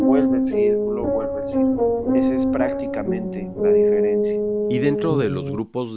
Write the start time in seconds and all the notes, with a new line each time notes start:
0.00 C4
0.51 G#3
1.03 C#4
1.52 C4
1.78 A#3
2.06 C4
2.57 C#4
3.05 F#3
3.58 G#3
5.09 C#3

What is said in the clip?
vuelve el círculo, vuelve el círculo. Esa es prácticamente la diferencia. Y dentro de los grupos